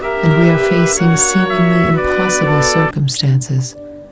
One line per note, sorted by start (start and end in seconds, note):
0.00 1.92 A#3
0.00 0.98 G4
0.00 0.47 A#4
0.00 0.98 E5
0.47 0.95 B4
0.95 2.91 F#4
0.95 1.92 C#5
0.95 1.46 F#5
1.48 1.96 E5
1.92 2.88 B3
1.92 2.44 B4
1.92 2.91 D5
2.45 2.91 A4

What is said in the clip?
and we are facing seemingly impossible circumstances,